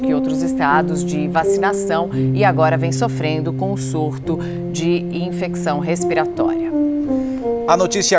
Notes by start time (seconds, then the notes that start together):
0.00 C4
0.69 F3
1.41 G3
2.11 C3
4.25 F3
5.99 F4
6.36 E4
6.70 D4
7.07 C4
7.41 A#3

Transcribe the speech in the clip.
que outros estados de vacinação e agora vem sofrendo com o surto de infecção respiratória. A notícia